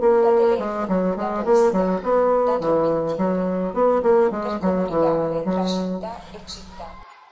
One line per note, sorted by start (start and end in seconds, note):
0.00 0.57 A#3
0.58 0.87 G#3
0.88 1.16 F#3
1.16 1.44 G#3
1.44 1.72 A#3
1.72 2.01 F#3
2.03 2.60 B3
2.60 3.17 E3
3.17 3.73 F#3
3.73 4.02 B3
4.02 4.30 A#3
4.30 4.59 G#3
4.61 4.89 F#3
4.89 5.44 E3
5.44 6.01 F#3